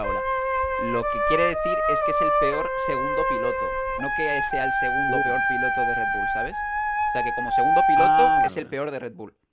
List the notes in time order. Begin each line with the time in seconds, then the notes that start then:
0.02 C5
1.01 D5
1.52 D#5
2.01 D5
2.51 C5
3.99 G#5
4.50 G5
6.50 G#5
7.50 G5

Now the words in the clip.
ahora. Lo que quiere decir es que es el peor segundo piloto, no que sea el segundo Uh. peor piloto de Red Bull, ¿sabes? O sea, que como segundo piloto Ah, vale, es el peor de Red Bull,